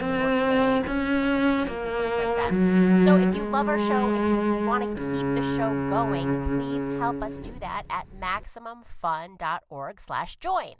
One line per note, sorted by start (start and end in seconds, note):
0.00 0.82 C4
0.87 1.67 C#4
1.67 2.49 A#3
2.50 3.32 F#3
3.33 4.95 G#3
4.95 7.42 C#3